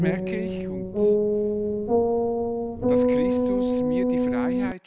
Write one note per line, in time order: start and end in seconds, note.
0.00 0.94 F#3
0.94 1.87 G#3
1.87 2.81 A#3
2.82 4.69 B3